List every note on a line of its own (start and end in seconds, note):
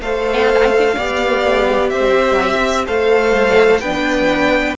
0.00 0.95 A3
0.00 0.96 A4
0.00 0.95 C5
0.00 1.89 F5
0.95 1.91 B3
0.95 2.87 G4
0.95 1.90 D5
1.89 2.87 C4
1.89 2.38 C5
1.89 2.84 E5
2.38 2.86 E5
2.86 3.81 A3
2.86 3.82 A4
2.86 3.80 C5
2.86 3.80 F5
3.80 4.75 B3
3.80 4.75 D4
3.80 4.75 B4
3.80 4.75 G5